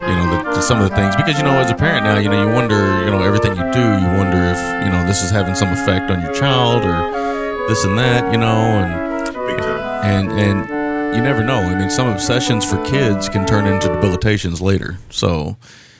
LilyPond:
<<
  \new Staff \with { instrumentName = "flute" } { \time 4/4 \tempo 4 = 135 c''4 d''4 e''4 f''4 | dis''4 d''4 c''4 d''4 | e''4 f''2.~ | f''2~ f''8 fis''8 gis''4 |
f''8 dis''8 cis''4 fis''2 | e''4 dis''4 e''4 cis''4 | fis''1~ | fis''4 e''4. d''4. | }
  \new Staff \with { instrumentName = "oboe" } { \time 4/4 gis'8 g'8 f'4 g'4 a'4 | g'4 f'8 g'8 a'4 ais'8 a'8 | g'4 a'2. | gis'2 cis''4 dis''4 |
cis''2. gis'4~ | gis'8 ais'8 b'2 a'4~ | a'1 | b'2 a'2 | }
  \new Staff \with { instrumentName = "clarinet" } { \time 4/4 f'8 dis'8 d'8 c'8 ais4 c'4 | ais8 c'8 d'8 dis'8 f'2 | c'1 | cis'2 gis'2~ |
gis'2 cis'4 dis'4 | e'4 fis'4 b4 e'4 | d'1~ | d'2 cis'4 fis'4 | }
  \new Staff \with { instrumentName = "bassoon" } { \time 4/4 f4 ais8 a8 g4 f4 | g8 a8 ais4 a4 ais4 | c'4 f2. | cis2 cis'4 c'4 |
cis'4 b4 ais4 c'4 | cis'4 b8 a8 gis4 a4 | d2. d'8 cis'8 | b8 a8 g4 a4 d4 | }
>>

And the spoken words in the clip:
You know, the, the, some of the things because you know as a parent now, you know you wonder, you know everything you do, you wonder if you know this is having some effect on your child or this and that, you know, and Big time. and and you never know. I mean, some obsessions for kids can turn into debilitations later. So,